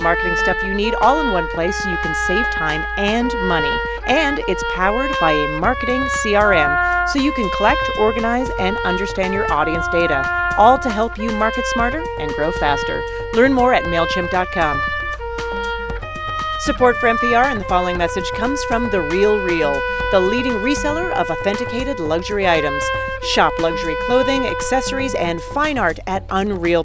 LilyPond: \new Staff \with { instrumentName = "oboe" } { \time 4/4 \tempo 4 = 75 a'4 ais'4 gis'2 | ais'4 gis'8 ais'8 c''4 cis''4 | f'4 c''4. ais'4 a'8 | f'2 c''4 ais'4~ |
ais'4 c''4 d''4 ais'4 | dis''4 d''4 c''8 b'4.~ | b'1 | c''4 b'2. | }